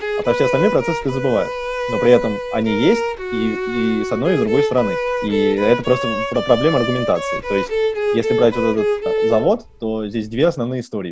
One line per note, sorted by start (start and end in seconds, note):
0.00 0.24 G#4
0.24 0.77 B4
0.78 1.04 A#4
1.07 2.64 B4
2.64 3.17 A#4
3.18 4.24 F#4
4.24 4.47 G#4
4.47 4.74 A4
4.76 5.29 B4
5.30 5.56 A4
5.56 5.83 B4
5.84 6.34 C#5
6.34 7.13 D5
7.15 7.42 C#5
7.42 7.68 B4
7.69 7.95 A4
7.95 8.21 G#4
8.22 8.48 A4
8.51 8.77 B4
8.77 9.02 G#4
9.02 9.55 A4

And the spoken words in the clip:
А про все остальные процессы ты забываешь. Но при этом они есть и, и с одной, и с другой стороны. И это просто проблема аргументации. То есть если брать вот этот а, завод, то здесь две основные истории.